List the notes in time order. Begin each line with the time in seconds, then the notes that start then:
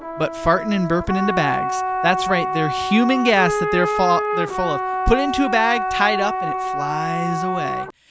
0.00 E4
1.08 F#4
3.34 G#4
4.49 F#4